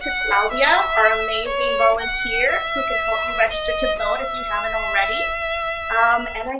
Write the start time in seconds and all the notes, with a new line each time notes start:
0.00 F#5
0.49 E5
1.45 C#5
1.98 F#5
2.47 E5
3.50 D#5
3.98 E5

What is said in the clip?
to Claudia, our amazing volunteer who can help you register to vote if you haven't already. Um, and I